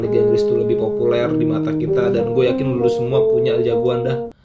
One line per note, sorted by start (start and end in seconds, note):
0.01 1.22 G#3
1.22 1.84 D#3
1.86 2.17 G3
2.17 2.46 A#3
2.46 2.77 C4
2.79 3.09 A#3
3.09 3.69 A3
3.69 4.31 A#3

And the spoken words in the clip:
liga Inggris tuh lebih populer di mata kita dan gue yakin lu semua punya jagoan dah